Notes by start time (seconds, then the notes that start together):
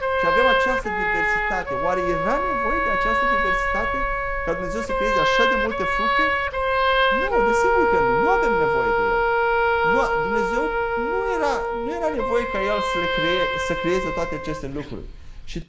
0.00 C5
0.84 G#4
1.65 C#5
4.88 C5
5.69 C#5
6.52 C5
7.30 A#4
12.18 C5